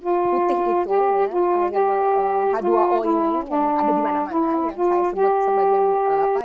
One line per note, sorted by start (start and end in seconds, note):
0.00 0.85 F4
0.85 1.28 G4
1.29 1.71 F4
1.71 2.56 G4
2.59 3.00 F4
3.00 3.43 E4
3.47 4.28 D4
4.28 4.71 E4
4.74 5.13 F4
5.13 6.41 G4